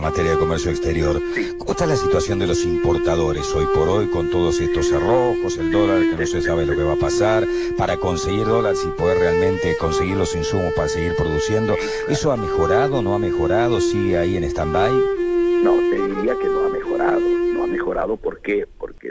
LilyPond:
\new Staff \with { instrumentName = "viola" } { \time 4/4 \tempo 4 = 107 g'4 f'2 g'4 | f'2 g'4 f'4~ | f'2 e'4 f'4~ | f'2 g'2 |
a'4 ais'8 g'8 a'2~ | a'2 g'4 f'4~ | f'2 g'4 f'4~ | f'8 g'16 gis'16 g'4 f'2 | }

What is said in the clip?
materia de comercio exterior. ¿Cómo está la situación de los importadores hoy por hoy con todos estos arrojos, el dólar que no se sabe lo que va a pasar, para conseguir dólares y poder realmente conseguir los insumos para seguir produciendo? ¿Eso ha mejorado, no ha mejorado, sigue ahí en stand-by? No, te diría que no ha mejorado. No ha mejorado, ¿por qué? Porque